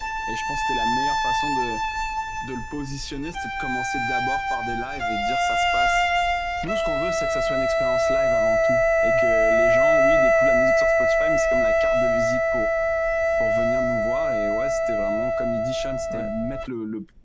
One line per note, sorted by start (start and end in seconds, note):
0.00 3.33 A5
3.33 4.99 G5
4.99 6.66 F5
6.67 16.67 E5